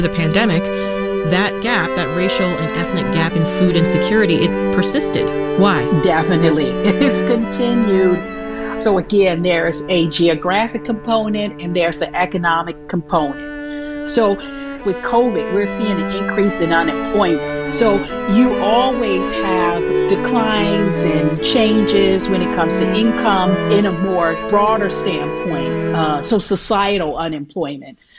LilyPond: <<
  \new Staff \with { instrumentName = "violin" } { \time 4/4 \tempo 4 = 73 d''2 e''2 | d''8 c''8 b'4 a'2 | d''4 e''2 fis''4~ | fis''1~ |
fis''2. e''4~ | e''4 fis''4 e''8 d''8 cis''4 | b'2 a'4 b'4 | d''4 cis''4 b'2 | }
  \new Staff \with { instrumentName = "violin" } { \time 4/4 b'2 c''4. b'8 | a'4. g'4. fis'8 g'8 | a'4 b'4 a'2~ | a'1~ |
a'2 b'2 | a'2 b'4. a'8~ | a'4 gis'4 e'2~ | e'2 fis'4 e'4 | }
  \new Staff \with { instrumentName = "viola" } { \time 4/4 g'2. c'4 | d'1~ | d'2 cis'4 d'4~ | d'1~ |
d'1 | cis'4 d'8 cis'8 b4 cis'8 e'8 | fis'8 b8 e'8 d'8 cis'4 b8 a8 | b8 gis8 a2 gis4 | }
  \new Staff \with { instrumentName = "cello" } { \time 4/4 g2 c'8 b8 a8 g8 | fis4 g4 d4. e8 | fis4 g4 a4 d4~ | d1 |
d'4. cis'8 b8 a8 g4 | a4 d4 gis4 a4 | d4 e4 a,4 gis8 fis8 | gis8 e8 a4 dis4 e4 | }
>>